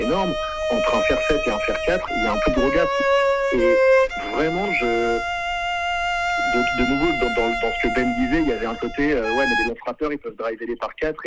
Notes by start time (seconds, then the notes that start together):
0.00 D#5
2.07 F5
2.33 D#5
2.56 C#5
3.58 C5
4.09 F5
9.22 G#5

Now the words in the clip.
énorme. Entre un fair 7 et un fair 4, il y a un plus gros gap. Et vraiment, je, de, nouveau, dans, dans, dans, ce que Ben disait, il y avait un côté, euh, ouais, mais les longs frappeurs, ils peuvent driver les par 4.